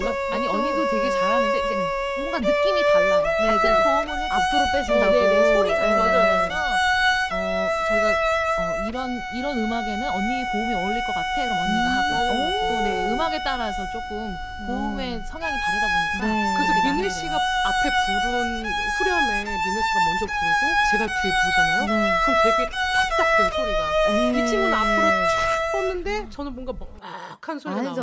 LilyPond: \new Staff \with { instrumentName = "violin" } { \time 4/4 \tempo 4 = 74 cis''2. d''4 | e''4 fis''4 d''4 e''4 | fis''4 e''2 fis''4~ | fis''1~ |
fis''2. gis''4 | a''4 fis''2 gis''4 | a''4 gis''4 fis''4 e''4 | fis''8 e''8 dis''4 e''2 | }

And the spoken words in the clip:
맞, 아니? 언니도 되게 네. 잘하는데 네. 뭔가 느낌이 달라요. 네, 같은 고음을 해도 앞으로 빼신다고. 어, 네네 소리 자체가 그래서 어 저희가 어, 이런, 이런 음악에는 언니의 고음이 어울릴 것 같아. 그럼 언니가 음, 하고. 맞아, 맞아. 또, 네, 음악에 따라서 조금 고음의 음. 성향이 다르다 보니까. 네. 그래서 민혜 씨가 앞에 부른 후렴에 민혜 씨가 먼저 부르고 제가 뒤에 부르잖아요. 네. 그럼 되게 답답해요, 소리가. 에이. 이 친구는 앞으로 쫙 뻗는데 저는 뭔가 멍한 소리가 아니죠.